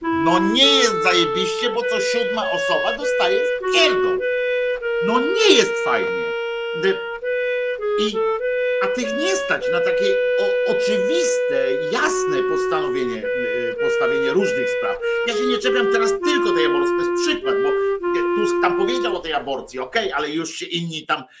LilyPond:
\new Staff \with { instrumentName = "clarinet" } { \time 4/4 \tempo 4 = 100 e'4 a'2 b'4 | cis''4 b'4 fis'4 b'4 | ais'1 | b'4 gis'8 a'8 b'4 cis''4 |
b'1 | fis'2 b'4 ais'4 | b'4 ais'8 gis'8 g'4 f'4~ | f'4 g'4 f'2 | }